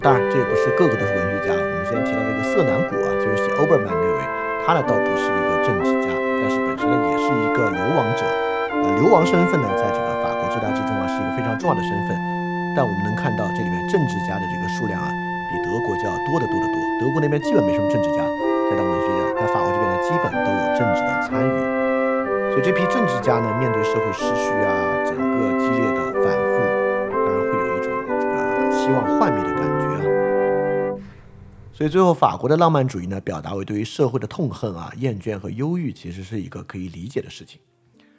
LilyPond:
<<
  \new Staff \with { instrumentName = "trumpet" } { \time 4/4 \tempo 4 = 62 d''2 e''4 d''4 | c''4 d''4 e''4 f''4 | g''4 f''4 g''2 | a''1~ |
a''2 ais''2 | a''4 g''8 f''8 e''4 d''4 | c''4 d''4 e''4 d''4 | c''4 b'4 a'4 g'4 | }
  \new Staff \with { instrumentName = "horn" } { \time 4/4 b'8 c''8 d''4. c''8 b'4 | a'4 g'2 a'4 | ais'4 a'4 d''4 c''4~ | c''1~ |
c''2 d''4 c''4~ | c''4 d''4 c''4 b'4 | a'4 g'2.~ | g'8 fis'8 g'4 fis'4 d'4 | }
  \new Staff \with { instrumentName = "trombone" } { \time 4/4 g'1 | e'4 d'4 c'4 f'4 | e'4 f'2 e'4 | f'1~ |
f'2. g'4 | f'4 d'4 g'4. f'8 | e'4 d'4 c'4 b4 | c'4 d'4. c'8 b4 | }
  \new Staff \with { instrumentName = "tuba" } { \time 4/4 g8 a8 b8 g8 c'4 g4 | a4 b4 c'4 d'4 | cis'4 d'8 c'8 ais4 c'4 | f1 |
f'4 e'4 d'4 e'4 | f'4 b4 c'4 g4 | a4 b4 c'4 g4 | a4 b8 c'8 d'8 d8 g4 | }
>>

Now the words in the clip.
当然，这也不是个个都是文学家。我们之前提到这个色南谷啊，就是写《欧贝尔曼》那位，他呢倒不是一个政治家，但是本身呢也是一个流亡者。呃，流亡身份呢，在这个法国作家之中啊，是一个非常重要的身份。但我们能看到这里面政治家的这个数量啊，比德国就要多得多得多。德国那边基本没什么政治家在当文学家，但法国这边呢，基本都有政治的参与。所以这批政治家呢，面对社会失序啊，整个激烈的反复，当然会有一种这个希望幻灭的感觉啊。所以最后，法国的浪漫主义呢，表达为对于社会的痛恨啊、厌倦和忧郁，其实是一个可以理解的事情。